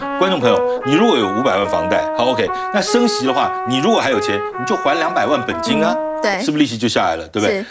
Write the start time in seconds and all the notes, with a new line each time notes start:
0.00 C#4
0.40 B3
0.81 G#4
1.20 F#4
1.63 D#4
2.47 F#4
2.86 G#4
3.25 F#4
4.11 G#4
4.52 F#4
5.50 E4
5.71 D#4